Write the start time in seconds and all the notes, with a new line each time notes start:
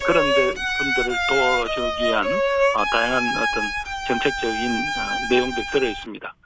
0.00 C#5
0.56 F#5
1.09 F5
1.65 D#5
2.23 C#5
2.77 G#5
3.85 G5